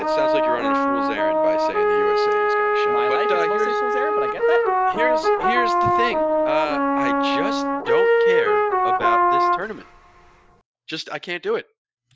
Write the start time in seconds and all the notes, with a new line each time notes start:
0.00 D#4
0.59 C#4
1.16 D#4
1.73 G#4
4.39 A#4
4.65 F#4
4.95 D#4
5.23 G#4
5.42 F#4
5.54 F4
6.11 D#4
6.68 C#4
7.86 A#4
8.44 G#4
8.71 F#4
9.02 F4